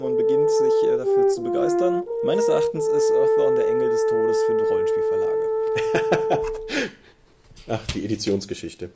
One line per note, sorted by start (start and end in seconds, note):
0.00 1.02 A4
1.02 1.35 G4
1.35 2.04 F4
2.06 2.75 A#4
2.75 6.88 A4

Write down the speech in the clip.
man beginnt, sich äh, dafür zu begeistern. Meines Erachtens ist Earthbound der Engel des Todes für Rollenspielverlage. Ach, die Editionsgeschichte.